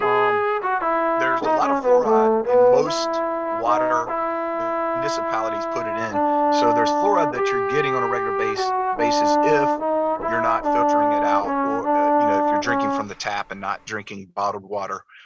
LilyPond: \new Staff \with { instrumentName = "trombone" } { \time 4/4 \tempo 4 = 147 gis'4. fis'8 e'4. dis'8 | cis'8 b8 a4 b4 e'4~ | e'4 dis'4 e'2~ | e'2. d'4~ |
d'2 g'2~ | g'4 fis'4 d'2 | dis'4 e'4 d'2 | cis'4 d'2 cis'4 | }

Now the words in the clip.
Um, there's a lot of fluoride in most water municipalities put it in. So there's fluoride that you're getting on a regular base basis if you're not filtering it out or uh, you know if you're drinking from the tap and not drinking bottled water